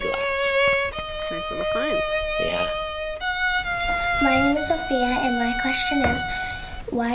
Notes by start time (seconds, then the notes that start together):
0.00 C#5
0.92 D#5
3.20 F#5
3.64 F5
4.55 F#5